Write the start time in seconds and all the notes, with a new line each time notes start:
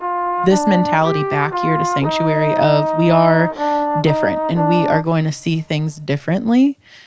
0.00 F4
0.50 D4
1.04 G4
1.51 F4
2.04 D#4
3.56 D4
4.05 D#4
4.54 D4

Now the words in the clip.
this mentality back here to sanctuary of we are different and we are going to see things differently